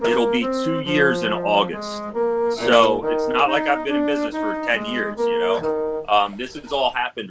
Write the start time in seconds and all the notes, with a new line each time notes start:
0.00 A#3
0.40 C4
0.85 F3
1.71 G#3
2.13 A#3
2.59 A#2
3.01 D#3
3.45 D#4
3.88 D4
4.32 D#4
4.74 G#3
5.16 A#3
5.61 D#3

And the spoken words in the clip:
It'll be two years in August, so it's not like I've been in business for ten years. You know, um, this has all happened